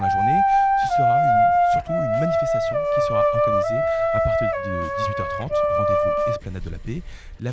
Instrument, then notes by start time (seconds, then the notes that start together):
flute
0.00 G5
0.89 F5
1.86 E5
2.73 D5
3.63 E5
4.52 C#5
5.49 D5